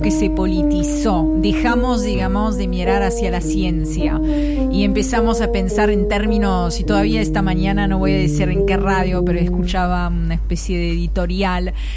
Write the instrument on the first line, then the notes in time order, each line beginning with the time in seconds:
tuba
0.00 D#4
0.55 D4
1.11 D#4
1.68 B3
2.83 A#3
3.40 D#3
3.99 D#4
4.27 D4
4.55 C4
5.13 A#3
5.68 G#3
6.25 A#3
6.85 D#3
7.98 D3
8.53 G3
9.13 F3